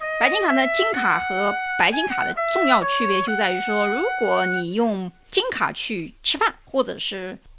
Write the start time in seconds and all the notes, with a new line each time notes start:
0.00 D#5
0.47 E5
0.93 F#5
1.91 G#5
2.10 F#5
2.35 E5
2.81 C#5
3.26 F#5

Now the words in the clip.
白金卡的金卡和白金卡的重要区别就在于说，如果你用金卡去吃饭或者是